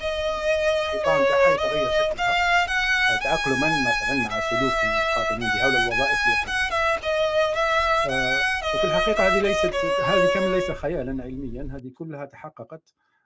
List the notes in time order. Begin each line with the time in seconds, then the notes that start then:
0.00 D#5
1.03 C#5
1.57 D#5
2.17 F5
2.67 F#5
3.20 G#5
4.30 E5
5.41 F#5
5.90 G#5
6.47 F#5
6.70 E5
7.02 D#5
7.55 E5
8.08 F#5
8.61 D#5
9.15 E5
9.44 D#5
9.71 C#5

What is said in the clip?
الحيطان تاعها يتغير شكلها تاقلما مثلا مع سلوك القاطنين بها ولا الوظائف اللي يقوم فيها. وفي الحقيقة هذه ليست هذه كامل ليس خيالا علميا هذه كلها تحققت